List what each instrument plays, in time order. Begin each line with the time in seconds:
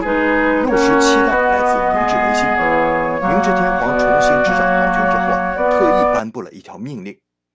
0.00 bassoon G#3, clarinet D#4, oboe G#4, flute B4
0.66 bassoon A#3, clarinet C#4, oboe F#4, flute C#5
1.29 bassoon B3, clarinet B3, flute D#5
1.92 bassoon G#3, oboe G#4
2.57 bassoon E3, flute C#5
3.20 bassoon F#3, clarinet A#3, oboe F#4
3.82 bassoon B2, clarinet B3, flute D5
4.44 bassoon F#3, clarinet A#3, flute C#5
5.55 bassoon B3, clarinet B3, flute D5